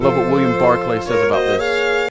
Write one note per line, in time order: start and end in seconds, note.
0.00 1.04 F3
0.00 1.32 F4
0.00 1.04 A4
0.00 1.05 C5
1.05 2.09 A#3
1.05 1.32 A#4
1.05 1.31 C#5
1.32 1.57 F#4
1.32 1.58 C5
1.32 1.59 D#5
1.57 2.09 G#4
1.57 2.09 C#5
1.57 2.09 F5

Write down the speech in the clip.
love what William Barclay says about this.